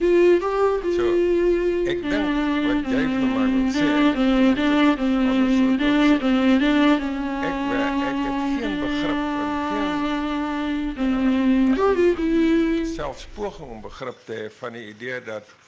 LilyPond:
\new Staff \with { instrumentName = "viola" } { \time 4/4 \tempo 4 = 148 f'4 g'4 f'2~ | f'4 d'2 c'4~ | c'4~ c'16 d'4 c'4 d'8.~ | d'16 c'2 d'4 c'8.~ |
c'16 d'4 cis'2~ cis'8.~ | cis'4~ cis'16 d'2~ d'8.~ | d'2. c'4~ | c'4 g'8 f'8 e'2 | }